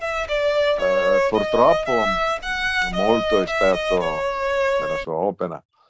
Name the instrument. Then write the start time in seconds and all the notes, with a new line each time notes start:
violin
0.00 E5
0.28 D5
0.78 C#5
1.34 D#5
1.85 E5
2.42 F#5
2.92 D#5
3.47 E5
3.73 D#5
4.00 C#5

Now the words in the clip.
Uh, purtroppo molto è stato nella sua opera